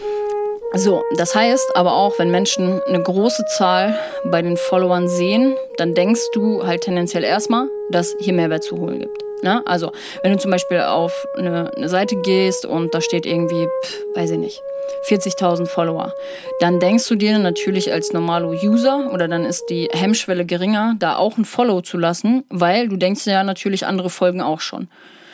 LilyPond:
\new Staff \with { instrumentName = "horn" } { \time 4/4 \tempo 4 = 95 gis'4 ais'4 c''4 ais'4 | cis''4 dis''4. cis''8 c''4~ | c''4 ais'2 gis'4~ | gis'1 |
cis''2. b'4 | ais'4 c''4 gis'4 cis''4~ | cis''2 c''4 gis'4~ | gis'4 cis''4. c''8 ais'4 | }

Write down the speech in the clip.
So, das heißt aber auch, wenn Menschen eine große Zahl bei den Followern sehen, dann denkst du halt tendenziell erstmal, dass hier Mehrwert zu holen gibt. Ne? Also, wenn du zum Beispiel auf eine, eine Seite gehst und da steht irgendwie, pff, weiß ich nicht, 40.000 Follower. Dann denkst du dir natürlich als normalo User oder dann ist die Hemmschwelle geringer, da auch ein Follow zu lassen, weil du denkst ja natürlich andere folgen auch schon.